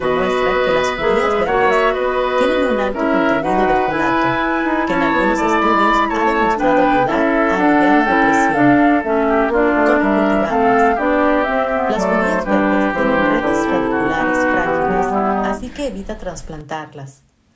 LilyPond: <<
  \new Staff \with { instrumentName = "flute" } { \time 4/4 \tempo 4 = 123 dis''2 e''4 fis''8 e''8 | dis''2 e''4 fis''4 | gis''2 a''4. b''8~ | b''8 a''4 g''4 e''4 fis''8~ |
fis''8 g''4 f''4 e''4 d''8~ | d''8 e''4 f''4 d''4 e''8~ | e''8 d''8 c''8 b'4 c''4 b'8 | a'4 b'4 g'2 | }
  \new Staff \with { instrumentName = "oboe" } { \time 4/4 b'2. cis''4 | b'2 ais'4 b'4~ | b'2 cis''4 d''4~ | d''8 cis''4 b'4 a'4.~ |
a'2. g'8 f'8~ | f'8 ais'4 a'4 g'4.~ | g'8 a'4 g'2~ g'8~ | g'8 fis'2~ fis'8 e'8 dis'8 | }
  \new Staff \with { instrumentName = "clarinet" } { \time 4/4 fis'2 gis'4 fis'4~ | fis'2 e'4 fis'4 | e'1~ | e'4. d'4 e'4 d'8~ |
d'8 e'4 d'4 cis'4 d'8~ | d'4. c'4 d'4 c'8 | b8 a4 d'4 c'8 d'8 e'8~ | e'4 dis'4 b2 | }
  \new Staff \with { instrumentName = "bassoon" } { \time 4/4 b,4 b4 ais8 gis8 ais4 | b2 cis'4 dis'4 | e'4. dis'8 cis'8 b8 a8 gis8~ | gis8 a4 b4 cis'4 d'8~ |
d'8 cis'4 d'4 a4 ais8 | a8 g4 a4 b4 c'8~ | c'8 fis4 g4 e4 d8 | c4 b,4 e8 fis8 g4 | }
>>